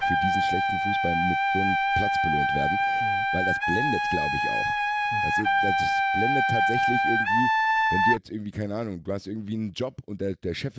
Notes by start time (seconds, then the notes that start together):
0.00 G5
3.60 G#5
5.44 G5
7.24 A5